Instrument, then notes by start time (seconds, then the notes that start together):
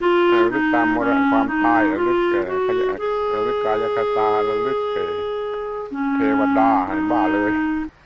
clarinet
0.00 F4
0.50 D#4
0.99 C#4
1.47 D#4
1.95 F4
2.45 F#4
2.97 G#4
5.91 C#4
6.87 D#4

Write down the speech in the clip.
ระลึกตามมรณความตายระลึกระลึกกายคตาระลึกเทวดาบ้าเลย